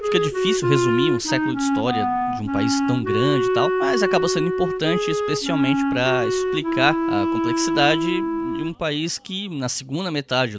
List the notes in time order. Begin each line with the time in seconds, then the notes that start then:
0.00 G#4
0.31 F#4
0.59 F4
1.24 D#4
1.52 C#4
1.81 B3
2.43 C#4
3.02 F#4
4.81 G#4
5.41 C#4
6.01 F#4
6.60 E4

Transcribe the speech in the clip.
Fica difícil resumir um século de história de um país tão grande e tal, mas acaba sendo importante especialmente para explicar a complexidade de um país que na segunda metade